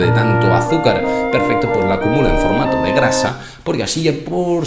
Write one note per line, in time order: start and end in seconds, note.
0.00 0.65 A#2
0.00 1.01 D4
0.00 0.66 F4
0.00 0.66 A#4
0.65 0.98 A#3
0.65 2.64 A#4
0.65 2.00 F5
0.99 1.32 C4
0.99 1.31 D#4
1.31 1.66 D4
1.31 1.64 F4
1.66 1.99 A#3
1.66 1.99 D4
1.99 3.30 D#4
1.99 2.33 D#4
1.99 2.64 G5
2.33 2.64 D4
2.64 3.30 C4
2.64 3.30 C5
2.64 3.30 A5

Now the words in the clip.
de tanto azúcar, perfecto, pues la acumula en formato de grasa, porque así ya por